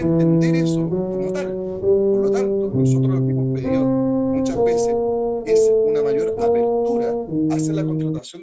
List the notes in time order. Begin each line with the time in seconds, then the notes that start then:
0.00 E3
0.90 F#3
1.81 G3
2.72 C3
3.64 C4
4.55 A#3
5.45 A3
6.37 A#3
7.27 D#3